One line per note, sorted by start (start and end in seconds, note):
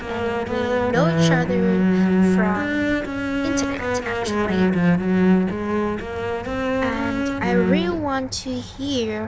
0.00 0.47 A#3
0.47 0.94 B3
0.94 1.43 E3
1.47 2.55 F#3
2.55 3.04 D4
3.05 3.78 C#4
3.78 4.02 B3
4.02 4.26 A#3
4.26 4.49 G#3
4.49 4.73 F#3
4.74 4.98 F3
4.98 5.47 F#3
5.50 5.99 G#3
6.00 6.45 A#3
6.45 6.93 C4
6.93 7.41 C#4
7.41 7.90 F#3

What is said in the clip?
and we know each other from internet actually and I really want to hear